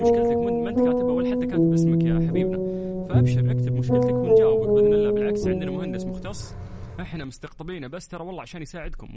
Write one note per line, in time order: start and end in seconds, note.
0.00 0.75 A#3
0.75 1.52 B3
1.52 2.30 E3
2.33 3.11 F#3
3.13 3.89 B2
3.89 4.26 B3
4.26 4.64 A3
4.64 5.42 G#3
5.43 6.20 F#3